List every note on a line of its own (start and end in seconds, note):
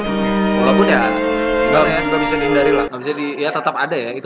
0.00 1.01 G3
0.00 1.95 D#4
0.00 0.97 A#4
0.00 0.95 D#5
0.97 1.94 A3
0.97 1.93 C5
0.97 2.88 F5
1.94 2.88 A#3
1.94 2.88 D4
1.94 2.41 A#4
2.41 2.88 G#4